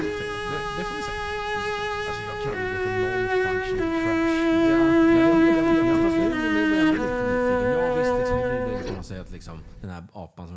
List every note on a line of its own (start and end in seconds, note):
0.00 2.53 G#4
2.53 3.78 F#4
3.78 6.31 E4
6.31 6.94 D#4
6.97 8.86 B3